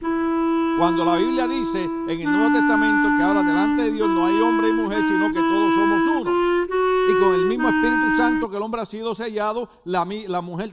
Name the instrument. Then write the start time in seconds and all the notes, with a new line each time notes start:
clarinet
0.01 E4
2.22 D4
3.99 E4
4.90 D#4
5.33 E4
6.22 F4
6.68 F#4
7.55 D#4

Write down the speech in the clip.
Cuando la Biblia dice en el Nuevo Testamento que ahora delante de Dios no hay hombre y mujer, sino que todos somos uno. Y con el mismo Espíritu Santo que el hombre ha sido sellado, la, la mujer